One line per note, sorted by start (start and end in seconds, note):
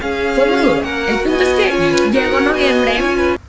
0.00 1.07 C#4
0.00 0.82 C#4
0.00 0.85 G#4
0.00 0.83 F5
0.82 1.24 A#3
0.82 1.27 A#4
0.82 1.25 F#5
1.07 1.70 F#4
1.27 1.67 B3
1.27 1.70 D#5
1.27 2.13 G#5
1.67 2.09 C#4
1.67 2.11 F4
1.67 1.90 C#5
1.90 2.11 B4
2.11 2.33 D#4
2.11 2.96 F#4
2.11 2.53 A#4
2.11 2.53 F#5
2.33 2.52 C#4
2.52 2.94 B3
2.52 2.97 D#5
2.52 3.36 G#5
2.97 3.36 C#4
2.97 3.36 F4
2.97 3.16 C#5
3.16 3.36 B4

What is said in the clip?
fue muy duro. El punto es que llegó noviembre,